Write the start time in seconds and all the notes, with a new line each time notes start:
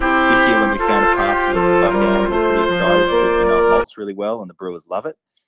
0.00 C4 E4 G4 C5
0.77 F4 A4
1.16 G4
1.54 F3 A4
1.89 G3 A#4
2.29 A3 C5
2.68 F3
3.06 A#3 D5
3.46 A#4